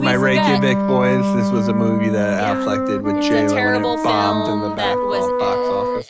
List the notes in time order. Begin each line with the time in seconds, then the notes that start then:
0.00 G3
2.42 C4
3.02 D4
3.58 D#4
4.81 B3